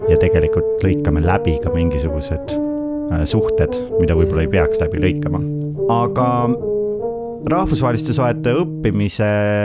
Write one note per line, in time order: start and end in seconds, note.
0.00 0.82 A3
0.82 1.23 D3
1.23 1.64 A#3
1.65 2.05 B3
2.05 2.47 C#4
2.47 3.29 D4
3.30 3.67 A3
3.67 3.88 B3
3.90 4.11 A3
4.13 4.52 G3
4.52 4.93 A3
4.93 5.75 D3
5.77 6.16 G3
6.16 6.36 C4
6.38 6.59 A#3
6.60 6.99 G#3
6.99 7.40 A#3
7.40 9.04 D#3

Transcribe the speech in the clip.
ja tegelikult lõikame läbi ka mingisugused äh, suhted, mida võib-olla ei peaks läbi lõikama. aga rahvusvaheliste suhete õppimise